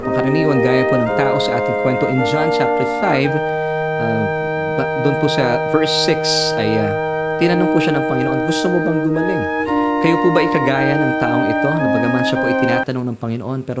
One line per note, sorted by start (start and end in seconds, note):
0.00 0.52 C4
0.00 2.15 D#4
0.00 1.05 G4
0.00 1.05 D#5
0.52 1.06 A#3
1.05 2.15 G#3
1.05 2.12 C5
1.05 3.20 F5
2.15 3.23 A#3
2.15 3.22 D4
2.15 11.79 A#4
3.22 7.50 D#3
3.22 9.65 D#4
3.22 9.11 G5
7.50 9.64 D#4
9.12 9.65 G#5
9.65 10.73 D4
9.65 10.72 F4
9.65 10.73 A#5
10.72 12.83 D#4
10.72 11.26 D#4
10.72 11.77 G5
11.26 11.78 D4
11.77 12.83 C4
11.77 12.33 D#5
11.77 12.31 G#5
12.34 12.83 C5
12.34 12.83 G5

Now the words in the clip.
Pangkaraniwan, gaya po ng tao sa ating kwento in John chapter 5, uh, doon po sa verse 6 ay uh, tinanong po siya ng Panginoon, gusto mo bang gumaling? Kayo po ba ikagaya ng taong ito na bagaman siya po itinatanong ng Panginoon pero